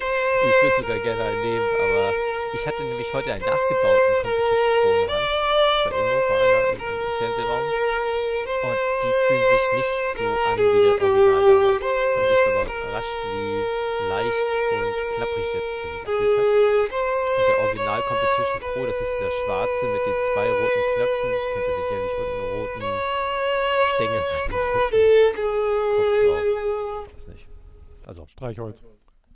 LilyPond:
\new Staff \with { instrumentName = "violin" } { \time 4/4 \tempo 4 = 71 c''4 ais'2. | c''4 ais'4 d''4 c''4 | ais'2 c''2 | ais'8 gis'8 g'4 c''4 ais'4~ |
ais'2. gis'4 | c''4 cis''4 b'2~ | b'2. cis''4~ | cis''4 b'8 a'8 gis'2 | }